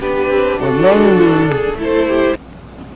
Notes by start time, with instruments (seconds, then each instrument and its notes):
0.00 cello B3, viola D4, violin G4 B4
0.29 cello C4
0.59 cello D4, violin F#4 A4
1.48 violin G#4
1.73 cello A3, viola E4, violin A4
1.83 violin C5
2.08 violin G4